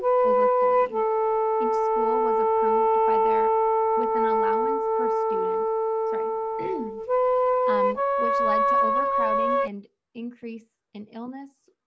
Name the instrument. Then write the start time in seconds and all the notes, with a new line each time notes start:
saxophone
0.00 B4
0.89 A4
7.06 B4
7.94 C#5